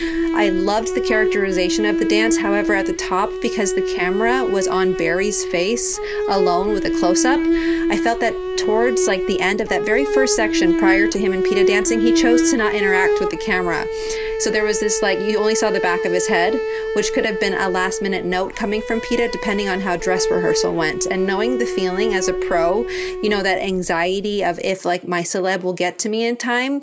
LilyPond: \new Staff \with { instrumentName = "viola" } { \time 4/4 \tempo 4 = 81 e'4 fis'4 e'2 | fis'1 | gis'4 e'2 fis'4~ | fis'4 gis'4 e'4 fis'4 |
e'4 gis'4 a'2~ | a'1~ | a'4 b'2 a'4 | fis'1 | }